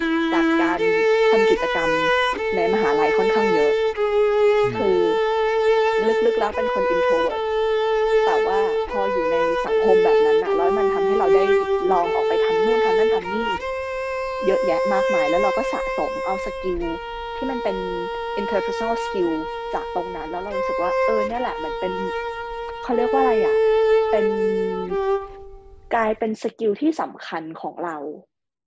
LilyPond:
\new Staff \with { instrumentName = "violin" } { \time 4/4 \tempo 4 = 76 e'4 a'4 b'4 a'4~ | a'4 gis'4 a'2~ | a'16 b'4 a'2 b'8.~ | b'16 a'4 g'2 a'8.~ |
a'8. ais'8 c''2~ c''8.~ | c''4~ c''16 ais'2~ ais'8.~ | ais'2 c''4 ais'4~ | ais'4 a'2~ a'8 g'8 | }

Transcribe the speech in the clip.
จากการทำกิจกรรมในมหาลัยค่อนข้างเยอะอืมคือ ลึกๆแล้วเป็นคน introvert แต่ว่าพออยู่ในสังคมแบบนั้นอะแล้วมันทำให้เราได้ลองออกไปทำนู่นทำนั่นทำนี่ เยอะแยะมากมาย แล้วเราก็สะสมเอา skill ที่มันเป็น interpersonal skill จากตรงนั้น แล้วเรารู้สึกว่า เออเนี่ยแหละมันเป็นเขาเรียกว่าอะไรอะเป็นกลายเป็นสกิลที่สำคัญของเรา